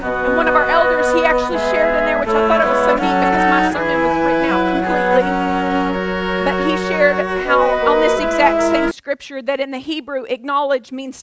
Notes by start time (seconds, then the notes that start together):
0.00 B2 B3 F#4 D#5
0.77 B3
1.51 G#3 G#4 E5
2.23 A3 E4 C#5
2.62 G#3 B3
2.97 F#3 C#4 A4 F#5
3.35 D#4
3.70 E3 E4 G#4 G#5
4.09 B4
4.48 F#3 F#5
4.83 B3 G#4
5.20 C#4 A#4
5.91 F#4 C#5
7.44 B3 B4 D#5
7.80 A#3
8.15 G#3 E4 E5
8.57 A#4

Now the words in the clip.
And one of our elders, he actually shared in there, which I thought it was so neat because my sermon was written out completely. But he shared how, on this exact same scripture, that in the Hebrew, acknowledge means